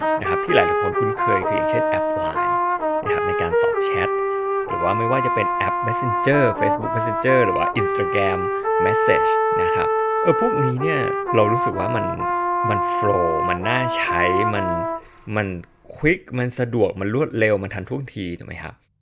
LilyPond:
\new Staff \with { instrumentName = "trombone" } { \time 4/4 \tempo 4 = 128 dis'8 g'8 gis'4 g'8 f'8 dis'4~ | dis'4 f'4 dis'8 gis'4 ais'8 | g'2 f'2~ | f'4. e'8 d'8 e'4 f'8~ |
f'8 g'2 a'4.~ | a'2. g'4 | f'4 e'4 f'2~ | f'4 e'4 f'4 e'4 | }